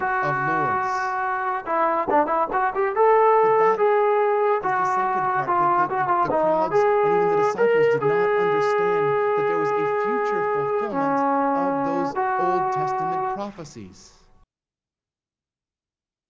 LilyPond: \new Staff \with { instrumentName = "trombone" } { \time 4/4 \tempo 4 = 143 fis'1 | e'4 d'8 e'8 fis'8 g'8 a'4~ | a'4 gis'2 fis'4~ | fis'4 f'4 fis'8 f'8 dis'4 |
gis'2 ais'4 gis'4~ | gis'1~ | gis'2 cis'2~ | cis'4 fis'2. | }